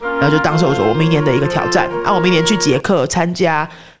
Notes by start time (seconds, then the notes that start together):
0.00 A#3 C#4 F4 A#4
0.47 A3 F4 C5 F5
0.92 A#3 C#5
1.19 A#4
1.41 F3 A4 C5
1.89 A#3 A#4 C#5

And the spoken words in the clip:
然后就当时我说我明年的一个挑战啊，我明年去捷克参加